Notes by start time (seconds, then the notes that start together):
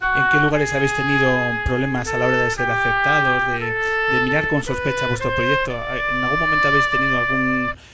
0.00 F#4
0.52 G#4
2.05 A4
2.57 G4
3.59 A4
4.66 B4
5.19 C5
5.68 D5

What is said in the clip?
¿En qué lugares habéis tenido problemas a la hora de ser aceptados, de, de mirar con sospecha vuestro proyecto? ¿En algún momento habéis tenido algún